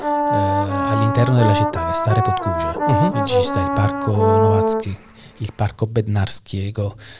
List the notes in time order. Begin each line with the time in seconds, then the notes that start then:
0.00 D4
0.67 C#4
1.38 D4
1.75 E4
2.09 F#4
2.41 E4
2.78 D4
3.12 C#4
3.28 B3
3.43 C#4
4.15 A3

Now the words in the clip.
all'interno della città, che è Stare Podguce. Uh-huh. Quindi ci sta il parco Novatsky, il parco Bednarskiego,